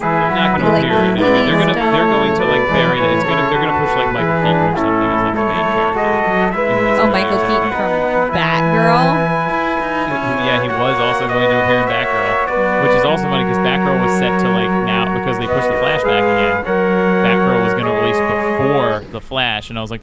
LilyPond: <<
  \new Staff \with { instrumentName = "trumpet" } { \time 4/4 \tempo 4 = 101 b'2 d''4 cis''4 | d''4 cis''4 b'2 | a'4 cis''4 dis''4 e''4 | fis''2 gis''2~ |
gis''2 fis''4 dis''4 | e''4 d''4 cis''2~ | cis''2 dis''4 f''4 | fis''2 dis''2 | }
  \new Staff \with { instrumentName = "flute" } { \time 4/4 gis'8 fis'8 e'2. | b'4. a'4. gis'4 | e'4 a'2 b'4 | cis''4 b'2.~ |
b'4 cis''2 b'4 | cis''4 b'4 ais'2~ | ais'2 b'2 | cis''1 | }
  \new Staff \with { instrumentName = "trombone" } { \time 4/4 e'4 gis8 a8 b8 gis8 a4~ | a8 gis16 fis16 e8 e'8 fis'4 e'8 d'8 | cis'4 e'4 fis'4 e'4~ | e'4 dis'4 e'2~ |
e'2 fis'2~ | fis'1~ | fis'2. gis'4 | ais'2 gis'2 | }
  \new Staff \with { instrumentName = "cello" } { \time 4/4 e8 fis8 e8 fis8 gis8 e8 a8 cis8 | b,8 e8 a,8 cis8 d8 b,8 e4 | a,4 a4 gis8 fis8 gis4 | a4 b4 e2 |
e'8 dis'8 cis'8 b8 ais4 b4 | ais4 b4 fis2~ | fis2 b8 ais8 gis4 | fis2 gis2 | }
>>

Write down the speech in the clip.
and they're not going to like, appear in interviews they're going to they're going to like bury that it's going to they're going to push like michael keaton or something as like the main character in this Oh, movie Michael. Keaton from Batgirl. It- who yeah he was also going to appear in Batgirl, Mm-hmm. which is also funny because Batgirl was set to like now because they pushed the Flash back again. Batgirl was going to release before the Flash, and I was like,